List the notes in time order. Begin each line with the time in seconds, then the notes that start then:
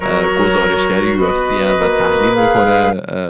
0.00 F#3 F#4 A#4 C#5
1.16 B3 B4 D#5
1.79 A#3
2.34 G#4 F5
2.62 G#3